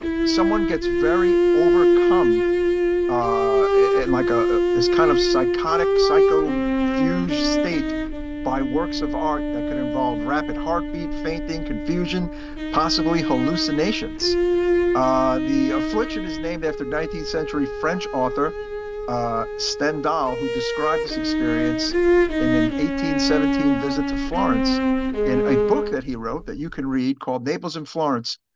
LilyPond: \new Staff \with { instrumentName = "viola" } { \time 4/4 \tempo 4 = 74 e'4 f'2. | g'4 f'2 g'4 | c'4 d'8 dis'8 d'2~ | d'2.~ d'8 dis'8~ |
dis'4. f'4 dis'4.~ | dis'8 gis'2.~ gis'8~ | gis'4 ais'4 dis'4 f'8 dis'8 | cis'2 c'4 gis4 | }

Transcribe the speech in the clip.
someone gets very overcome uh, in like a this kind of psychotic, psychofuge state by works of art that could involve rapid heartbeat, fainting, confusion, possibly hallucinations. Uh, the affliction is named after 19th century French author uh, Stendhal, who described this experience in an 1817 visit to Florence in a book that he wrote that you can read called Naples and Florence,